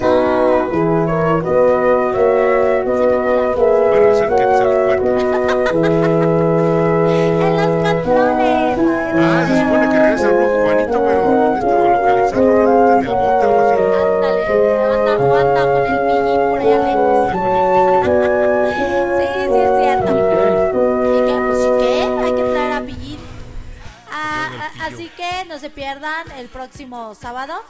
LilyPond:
<<
  \new Staff \with { instrumentName = "flute" } { \time 4/4 \tempo 4 = 84 b'4. cis''8 dis''4 e''4 | dis''4 e''4 fis''8 e''8 dis''4 | e''2.~ e''16 fis''8.~ | fis''16 gis''2. fis''8.~ |
fis''16 f''4 dis''8 f''8 fis''8 f''8 dis''8.~ | dis''4~ dis''16 f''2 fis''8.~ | fis''16 a''4 gis''2 fis''8. | e''4 dis''2. | }
  \new Staff \with { instrumentName = "horn" } { \time 4/4 fis'4 gis'8 ais'8 b'4 cis''4 | b'2 cis''4 b'4~ | b'1~ | b'8. cis''8 dis''4 c''4 ais'8.~ |
ais'16 gis'8 ais'8 c''4 cis''4.~ cis''16~ | cis''16 c''4 cis''4 gis'4 a'8 b'16~ | b'16 cis''4 d''4 cis''4.~ cis''16 | ais'4 b'2. | }
  \new Staff \with { instrumentName = "horn" } { \time 4/4 dis'4 e'4 fis'2~ | fis'4 gis'4 fis'2 | gis'2.~ gis'16 dis'8.~ | dis'16 e'4 dis'4 f'8 dis'8 cis'8 dis'16~ |
dis'16 f'8 fis'8 gis'4 ais'4.~ ais'16~ | ais'16 gis'2 cis'4.~ cis'16~ | cis'16 fis'2 f'8. fis'4~ | fis'1 | }
  \new Staff \with { instrumentName = "tuba" } { \time 4/4 b4 e4 b4 ais4 | b4 ais8 gis8 ais4 b4 | e2.~ e16 b8.~ | b16 e'8 e8 c'4 gis4 ais8 c'16~ |
c'16 cis'4 c'4 ais8 gis8 fis8.~ | fis16 gis4 cis4 cis'4 a8 gis16~ | gis16 fis4 b4 cis'4 ais8. | fis4 b2. | }
>>